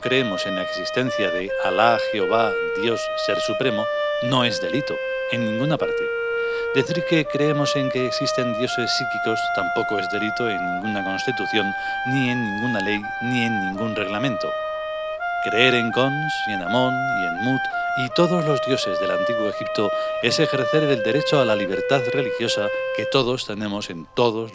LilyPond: \new Staff \with { instrumentName = "clarinet" } { \time 4/4 \tempo 4 = 83 dis''4. d''8 c''4 ais'4 | dis''4 d''4 c''2 | ais'4. c''8 d''4 dis''4 | f''2. g''4~ |
g''4 gis''4 g''4 dis''4~ | dis''4 f''4 g''4 f''4 | g''8 f''8 dis''4 d''4 dis''4 | d''4 c''4 b'4 c''4 | }